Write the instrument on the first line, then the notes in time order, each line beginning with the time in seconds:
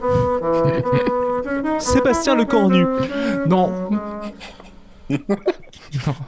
bassoon
0.00 B3
0.40 E3
0.82 B3
1.44 C#4
1.63 D#4
1.84 B3
2.08 E4
2.24 D#4
2.47 C#4
2.67 C4
3.08 C#4
3.49 F#3
3.90 G#3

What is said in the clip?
Sébastien Lecornu. Non. non.